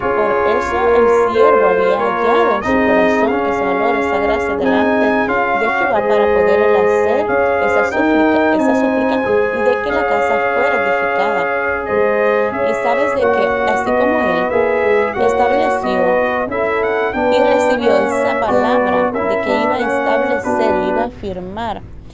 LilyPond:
<<
  \new Staff \with { instrumentName = "trumpet" } { \time 4/4 \tempo 4 = 91 cis''2 c''4 cis''4 | dis''4 f''2 gis''4 | f''4 dis''2 f''4 | g''4 gis''2 f''4~ |
f''2 dis''4 e''4 | fis''4 dis''4 e''4 fis''4 | dis''4 e''8 fis''8 g''4 fis''8 e''8 | d''4 e''4 fis''4 b'4 | }
  \new Staff \with { instrumentName = "horn" } { \time 4/4 gis'4 ais'4 c''4 ais'4 | gis'1~ | gis'8 cis''8 c''2 cis''8 c''8 | ais'4 c''2 cis''4~ |
cis''2 c''4 cis''4~ | cis''4 b'2 cis''4 | b'4 a'4 b'4 cis''4 | b'4 ais'8 b'8 cis''4 fis'4 | }
  \new Staff \with { instrumentName = "trombone" } { \time 4/4 f'1 | dis'4 cis'2 dis'4 | f'8 fis'8 gis'2. | dis'2 gis'2~ |
gis'1 | fis'2 gis'4 fis'4~ | fis'4 e'4 d'4 cis'4 | fis'4 e'8 d'8 cis'4 d'4 | }
  \new Staff \with { instrumentName = "tuba" } { \time 4/4 cis'4 ais4 a4 ais4 | c'4 cis'2 c'4 | cis'4 gis2 cis'4 | dis'4 c'4 gis4 cis'4~ |
cis'2 gis4 cis'4 | ais4 b4 ais8 gis8 ais4 | b4 cis'4 b4 ais4 | b4 cis'8 b8 ais4 b4 | }
>>